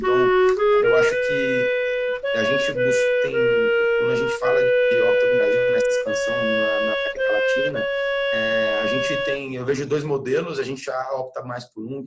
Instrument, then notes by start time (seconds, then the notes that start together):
clarinet
0.01 F#4
0.56 G#4
0.83 A#4
1.10 B4
2.22 C#5
2.75 B4
3.31 A#4
4.40 B4
6.05 C#5
7.16 C5
7.73 C#5